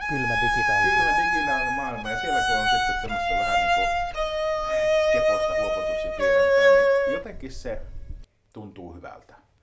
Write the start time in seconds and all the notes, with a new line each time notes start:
0.00 G#5
2.04 F#5
3.08 F5
4.14 D#5
6.19 C#5